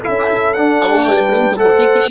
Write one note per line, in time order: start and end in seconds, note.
0.00 0.55 E4
0.00 1.03 A4
0.00 0.53 E5
0.08 0.57 C#4
0.53 1.56 D4
0.53 1.07 D4
0.53 1.04 F#5
1.04 1.58 G3
1.04 1.58 B4
1.04 1.56 G5
1.56 2.08 A3
1.56 2.07 A4
1.56 2.08 C5
1.56 2.08 F#5